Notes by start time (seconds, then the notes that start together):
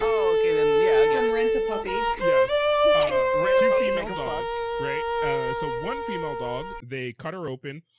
0.00 A4
1.86 A#4
2.19 C5
2.48 D5
3.09 C5
4.05 A#4